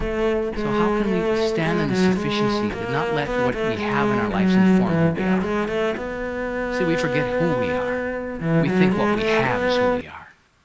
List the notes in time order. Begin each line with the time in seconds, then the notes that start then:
0.00 A3
0.56 G#3
1.04 A3
1.64 G#3
1.89 F#3
2.16 G#3
2.73 A#3
3.26 B3
3.53 A3
3.76 G#3
4.33 F#3
4.88 E3
5.18 F#3
5.41 G#3
5.68 A3
5.97 B3
8.40 E3
8.67 F#3
8.92 G#3
9.18 A3
9.46 B3